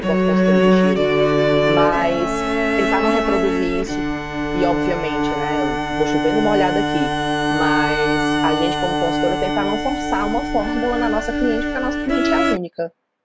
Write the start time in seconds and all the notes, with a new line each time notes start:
0.00 F#3 F#4 A4 C#5
0.96 D3 D5
1.91 A3 C#4 E5
3.86 D3 D4 F#5
10.63 D4
12.08 C#4 E4 E5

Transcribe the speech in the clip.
enquanto consultora de estilo, mas tentar não reproduzir isso, e obviamente, né, eu vou chover numa olhada aqui, mas a gente, como consultora, tentar não forçar uma fórmula na nossa cliente, porque a nossa cliente é única.